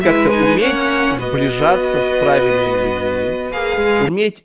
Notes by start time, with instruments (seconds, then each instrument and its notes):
0.00 cello G#3, viola E4, violin B4 E5
0.30 viola D#4, violin G#5
0.58 cello A#3, viola C#4, violin C#5 F#5
1.17 cello B3, viola F#4, violin B4 D#5
3.51 cello A#3, viola G#4, violin F5
3.76 cello G#3